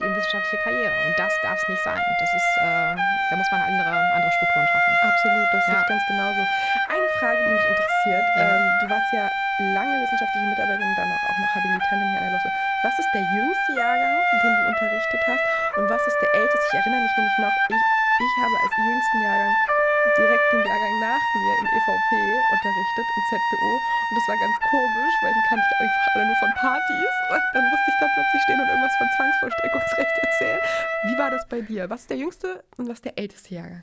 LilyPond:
\new Staff \with { instrumentName = "trumpet" } { \time 4/4 \tempo 4 = 61 dis''2 f''4 g''4 | f''2 g''4 dis''4 | f''4 g''2 gis''4 | g''2 f''4 e''4 |
d''4 g''4 a''8 b''8 a''4 | d''4 ais''4 a''4 ais''4~ | ais''4 a''4 g''4 fis''4 | g''2 e''2 | }